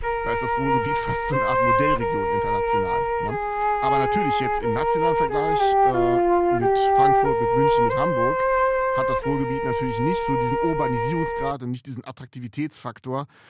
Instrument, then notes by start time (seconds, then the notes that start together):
flute
0.02 A#4
1.32 C5
1.99 A#4
3.28 G#4
4.62 A#4
5.29 G#4
5.59 G4
5.93 F4
6.61 G4
7.24 A#4
7.89 C5
9.21 A#4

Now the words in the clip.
da ist das Ruhrgebiet fast so eine Art Modellregion international. Ja? Aber natürlich jetzt im nationalen Vergleich äh, mit Frankfurt, mit München, mit Hamburg, hat das Ruhrgebiet natürlich nicht so diesen Urbanisierungsgrad und nicht diesen Attraktivitätsfaktor